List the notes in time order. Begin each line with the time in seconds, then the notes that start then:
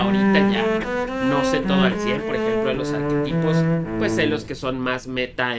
0.00 G3
0.53 A3
0.84 B3
1.07 C4
1.63 F#3
1.93 G#3
2.19 A3
2.75 D3
3.29 E3
3.84 A2